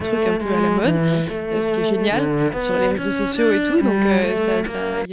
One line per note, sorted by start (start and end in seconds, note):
0.00 0.40 A3
0.40 0.82 G#3
0.84 1.26 E3
1.29 2.11 A3
2.11 2.52 D3
2.52 2.95 B3
2.97 3.35 C#4
3.35 3.78 D4
3.80 4.22 G3
4.22 4.64 A3
4.66 5.05 A#3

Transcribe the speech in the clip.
truc un peu à la mode euh, ce qui est génial sur les réseaux sociaux et tout. Donc euh, ça, ça,